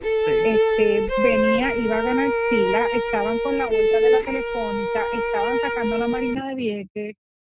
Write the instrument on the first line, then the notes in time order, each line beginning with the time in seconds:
violin
0.03 A4
1.08 C5
1.60 A#4
3.70 A4
4.25 A#4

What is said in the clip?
Este, venía, iba a ganar Sila, estaban con la vuelta de la telefónica, estaban sacando la Marina de Vieques,